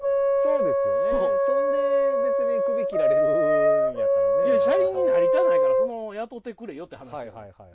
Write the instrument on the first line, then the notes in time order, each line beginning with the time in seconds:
horn
0.00 C#5
2.92 D#5
3.93 C#5
4.94 C5